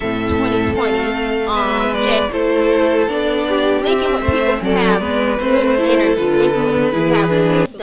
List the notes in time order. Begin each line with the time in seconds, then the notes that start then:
0.00 A2 C4 A4 E5
0.75 A3 F5
1.51 G#3 B3 B4 E5
1.93 D5
2.31 A3 E4 A4 C5
3.07 B3 D4 D5
3.47 G4
3.83 C4 E5
4.21 A3 C5
4.61 F#3 A4 D5
4.99 G#3 B3 B4
5.39 A3 C4 C5
5.77 E4 A4
6.15 D3 F4 B4
6.54 B3
6.92 E3 E4 G#4
7.29 D4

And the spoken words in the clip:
2020. Um, just linking with people who have good energy, linking with people who have wisdom.